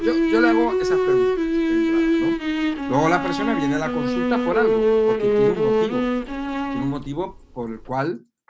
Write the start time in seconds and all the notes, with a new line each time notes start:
0.00 E4
0.68 F#4
1.36 E4
2.39 D#4
2.76 C#4
3.83 B3
4.51 A3
5.18 G#3
5.55 A3
5.89 B3
6.27 C#4